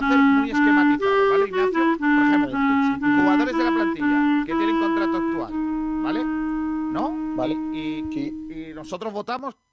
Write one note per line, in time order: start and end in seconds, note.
0.00 0.47 C#4
0.50 0.98 D4
0.98 1.48 G4
1.49 1.71 F#4
1.71 1.96 E4
1.98 2.48 D4
2.49 2.98 C#4
2.98 3.48 D4
3.49 3.97 E4
3.97 4.46 D4
4.47 5.45 E4
5.45 8.93 D#4